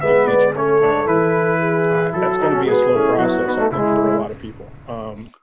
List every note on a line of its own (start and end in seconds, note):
0.00 0.55 G#3
0.00 0.54 B3
0.00 0.53 B4
0.00 0.27 E5
0.27 0.53 D5
0.53 1.06 A3
0.53 0.81 C#4
0.53 1.59 A4
0.53 1.07 C#5
0.81 1.06 D4
1.06 2.12 E3
1.06 2.39 E4
1.06 2.12 B4
1.59 2.12 G#4
2.12 2.64 F#3
2.12 2.92 F#4
2.12 2.65 A4
2.40 2.52 D#4
2.52 2.65 C#4
2.64 2.90 G#3
2.64 2.93 B3
2.64 3.18 G#4
2.93 3.19 A3
2.93 3.16 C#4
2.93 3.45 E4
3.16 3.43 F#3
3.16 3.71 B3
3.16 3.71 F#4
3.43 3.56 B3
3.43 3.72 D#4
3.58 3.71 A3
3.71 4.24 C#3
3.71 4.28 G#3
3.71 4.24 E4
3.71 4.25 E4